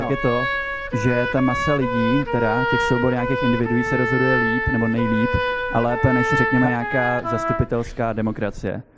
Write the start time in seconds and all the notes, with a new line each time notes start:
0.00 C#5
0.91 B4
1.36 C#5
1.80 B4
2.26 A#4
3.17 B4
3.64 A4
4.96 B4
5.88 A4
6.79 G#4
7.22 E4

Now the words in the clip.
tak je to, že ta masa lidí, teda těch soubor nějakých individuí se rozhoduje líp nebo nejlíp a lépe než řekněme no. nějaká zastupitelská demokracie.